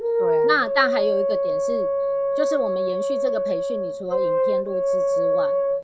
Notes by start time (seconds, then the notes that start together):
0.00 A#4
0.58 C#5
4.08 C5
4.65 C#5